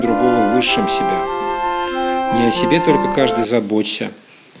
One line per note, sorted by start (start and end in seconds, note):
0.00 0.65 D4
0.00 0.66 F4
0.00 0.63 B4
0.00 0.62 F5
0.63 1.27 E4
0.63 1.58 G4
0.63 3.44 C5
0.63 1.25 G5
1.25 1.89 F4
1.25 1.88 A5
1.58 2.21 F4
1.89 2.51 C4
1.89 2.54 G5
2.25 2.54 E4
2.54 2.85 F3
2.54 3.15 F4
2.54 3.16 A5
2.85 3.16 G3
3.15 3.45 A3
3.15 3.45 A4
3.15 3.45 F5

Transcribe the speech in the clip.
другого высшим себя. Не о себе только каждый заботься,